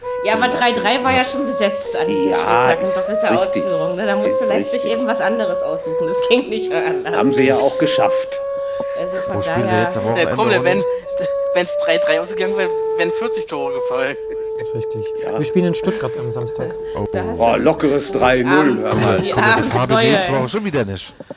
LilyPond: \new Staff \with { instrumentName = "horn" } { \time 4/4 \tempo 4 = 98 b'2 cis''4 ais'4 | b'8 cis''8 dis''8 cis''4 c''4 cis''8~ | cis''4. b'4 fis'4 gis'8~ | gis'8 c''4 cis''2~ cis''8~ |
cis''4 b'4 cis''4 d''4 | a'2 b'4 a'4~ | a'1~ | a'4. g'8 fis'2 | }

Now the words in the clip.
Ja, aber 3-3 war ja schon besetzt an diesem ja, Spieltag in doppelter Ausführung. Ne? Da musste Leipzig richtig. eben was anderes aussuchen. Das ging nicht anders. Haben sie ja auch geschafft. Also von Wo daher. Ja, komm, wenn es 3-3 ausgegangen wäre, wären 40 Tore gefallen. Das ist richtig. Ja. Wir spielen in Stuttgart am Samstag. Oh, oh lockeres 3-0. Hör mal. Die Fabi nächste Woche schon wieder nicht.